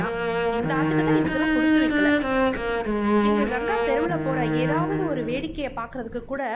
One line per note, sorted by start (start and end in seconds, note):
0.00 0.63 A#3
0.63 1.26 D#3
1.27 1.90 D#4
1.90 2.21 D4
2.21 2.53 C4
2.55 2.84 A#3
2.84 3.47 G#3
3.47 4.08 A#3
4.08 5.35 D#3